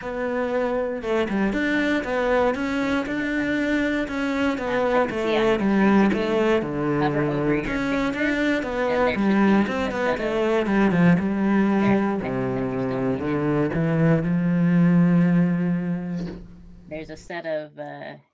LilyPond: \new Staff \with { instrumentName = "cello" } { \time 4/4 \tempo 4 = 118 b2 a8 g8 d'4 | b4 cis'4 d'2 | cis'4 b4 a4 g4 | a4 d2 cis'4 |
d'4 b4 g4 c'8 b8 | a4 g8 f8 g2 | c2 d4 e4 | f1 | }